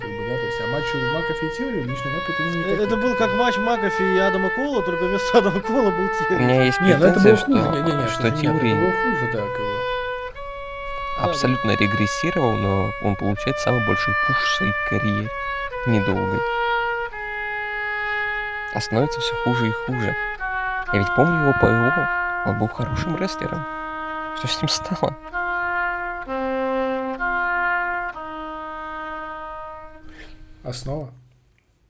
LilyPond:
\new Staff \with { instrumentName = "oboe" } { \time 4/4 \tempo 4 = 64 ais'2 cis''4 b'4 | a'4 b'4 a'4 g'8 fis'8 | e'4 a'4 b'4 cis''4~ | cis''2~ cis''16 d''4.~ d''16~ |
d''16 cis''8 b'8 ais'4 gis'4.~ gis'16~ | gis'16 ais'4 gis'8 fis'8 f'4.~ f'16~ | f'16 dis'2~ dis'8. f'4 | c'4 f'4 dis'2 | }